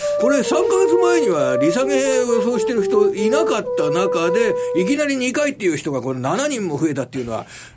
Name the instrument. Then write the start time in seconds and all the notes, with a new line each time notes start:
horn
0.00 D5
0.43 A#4
1.34 D5
1.80 G4
2.04 A4
2.26 B4
2.51 A4
2.75 G4
3.15 A4
3.63 B4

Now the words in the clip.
これ3ヶ月前には利下げを予想してる人いなかった中で、いきなり2回っていう人がこれ7人も増えたっていうのは、